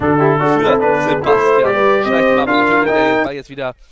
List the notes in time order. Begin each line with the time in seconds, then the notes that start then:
0.00 D3 D4 F#4 A4
0.18 E4 G4
0.39 D4 F#4 A4
0.65 C4 E4
0.79 B3 D4 B4
1.04 G#4
1.23 A3 E4 A4 C5
1.44 C5
1.63 G3 G4 D5
1.74 B4
2.04 C4 C5 D#5
2.45 D4 F4 A#4 F5
2.85 D#4 G5